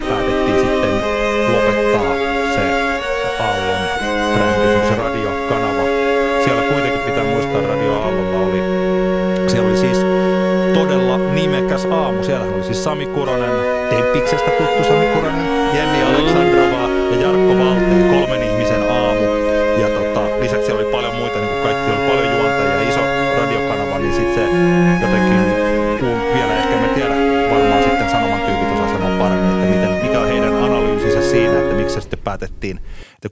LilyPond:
<<
  \new Staff \with { instrumentName = "violin" } { \time 4/4 \tempo 4 = 60 dis''2 f''4 fis''4~ | fis''4 f''2. | cis''1~ | cis''4~ cis''16 dis''4 f''4 fis''8.~ |
fis''16 f''8 dis''2.~ dis''16~ | dis''4 f''2. | gis''2 fis''4 f''4~ | f''4 dis''2 cis''4 | }
  \new Staff \with { instrumentName = "violin" } { \time 4/4 g'4 c''4 cis''2 | c''4 cis''2~ cis''8 b'8 | ais'1~ | ais'4~ ais'16 b'2 ais'8.~ |
ais'16 gis'8 ais'4. c''4.~ c''16~ | c''4 cis''2.~ | cis''4 c''4 ais'4 gis'4 | ais'2 gis'2 | }
  \new Staff \with { instrumentName = "viola" } { \time 4/4 dis'4 gis'2 ais'4 | dis'8 gis'2.~ gis'8 | fis'1~ | fis'2~ fis'16 gis'4 cis'8 dis'16~ |
dis'16 f'8 fis'4 f'8 dis'4.~ dis'16~ | dis'16 gis'2.~ gis'8. | f'4 dis'4 cis'2~ | cis'2 c'4 f'4 | }
  \new Staff \with { instrumentName = "cello" } { \time 4/4 c'4 gis4 cis'4 ais4 | gis4 cis'2 cis4 | fis1~ | fis4~ fis16 b4 ais8 gis8 ais8 c'16~ |
c'16 cis'4 fis4 gis4.~ gis16~ | gis4. cis2~ cis8~ | cis8 f8 fis8 gis8 ais8 c'8 cis'8 c'8 | ais8 gis8 fis4 gis4 cis4 | }
>>